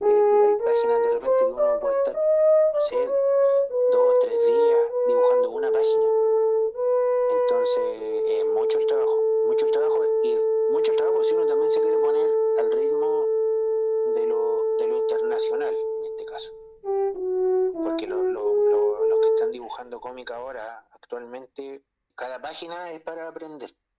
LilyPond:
\new Staff \with { instrumentName = "horn" } { \time 4/4 \tempo 4 = 98 gis'4 ais'4 c''8 d''8 cis''8 dis''8~ | dis''8 d''16 b'16 cis''4 b'4 ais'4 | b'4 a'2 b'4~ | b'4 a'2.~ |
a'1~ | a'1~ | a'2.~ a'8 g'8 | fis'4 e'8 fis'8 gis'4 a'4 | }